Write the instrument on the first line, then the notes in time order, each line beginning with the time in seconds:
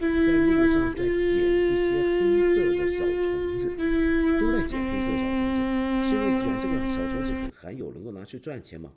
viola
0.00 E4
0.97 F4
3.78 E4
4.70 C4